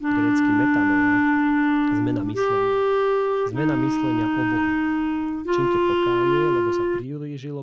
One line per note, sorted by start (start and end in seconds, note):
0.00 2.34 D4
2.34 3.51 G4
3.52 5.45 D#4
5.45 7.01 F4